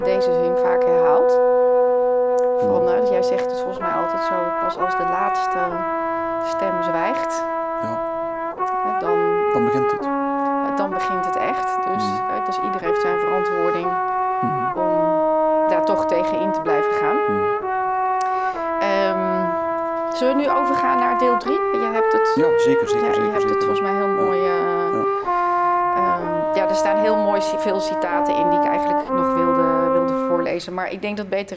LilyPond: \new Staff \with { instrumentName = "trombone" } { \time 4/4 \tempo 4 = 63 b1 | e'4 fis'4 e'2~ | e'4 fis'8 gis'4 cis'4 fis'8~ | fis'4. gis'4 fis'4 dis'8~ |
dis'4. gis'4 fis'4 e'8~ | e'4. f'4 g'8 a'8 ais'8 | gis'8 g'2 f'4 dis'8~ | dis'4. d'4 c'4. | }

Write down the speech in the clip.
deze zin vaak herhaald. Van, eh, dus jij zegt het volgens mij altijd zo, pas als de laatste stem zwijgt, Ja, dan, dan begint het. dan begint het echt. Dus, eh, dus iedereen heeft zijn verantwoording Mhm. om daar toch tegen in te blijven gaan. Mhm. Ehm, zullen we nu overgaan naar deel 3? Je hebt het, Ja, zeker, zeker, ja, zeker. je hebt zeker. het volgens mij heel mooi. eh, Ja. ehm, ja, er staan heel mooi veel citaten in die ik eigenlijk nog wilde, wilde voorlezen. Maar ik denk dat het beter